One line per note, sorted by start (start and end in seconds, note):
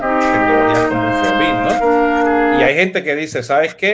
0.00 0.45 C4
0.00 1.81 D#4
0.00 0.89 G4
0.00 0.90 D#5
0.46 0.90 A#3
0.89 1.79 G#3
0.89 1.78 C5
0.89 2.68 F5
1.79 2.68 A#3
1.79 2.68 D4
1.79 2.24 A#4
2.24 2.68 G#4